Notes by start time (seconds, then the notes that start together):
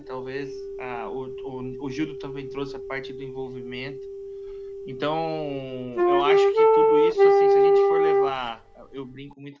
0.00 G4
5.92 F4
6.23 G4
6.53 A4
7.14 G4